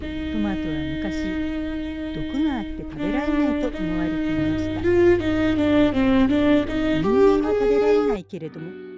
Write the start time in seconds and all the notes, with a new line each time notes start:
0.01 D#4
2.97 D4
3.73 D#4
4.83 F4
5.20 D#4
5.56 D4
5.93 C4
6.28 D4
6.68 D#4
7.03 G4
7.43 G#4